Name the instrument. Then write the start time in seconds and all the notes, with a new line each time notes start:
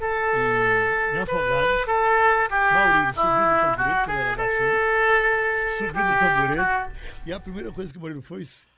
oboe
0.00 A4
1.27 B4
1.86 A4
2.49 G4
3.15 E4
3.77 F#4
4.07 G#4
4.37 A4
5.93 G4
6.56 F#4